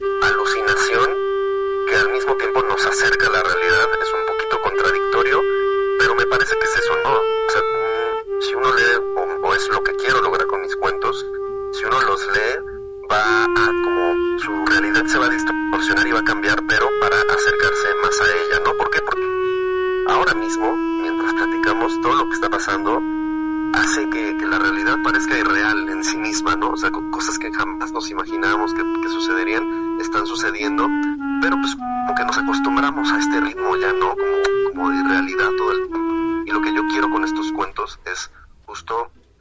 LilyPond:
\new Staff \with { instrumentName = "clarinet" } { \time 4/4 \tempo 4 = 51 g'2. a'4 | g'4. a'16 ais'16 a'4 g'4~ | g'2.~ g'16 f'8.~ | f'16 dis'2 gis'4.~ gis'16~ |
gis'16 fis'4 e'2 dis'8.~ | dis'1 | e'2 d'8 cis'8 b8 cis'8 | d'8 fis'8 g'8 cis'8 fis'8 e'8 dis'4 | }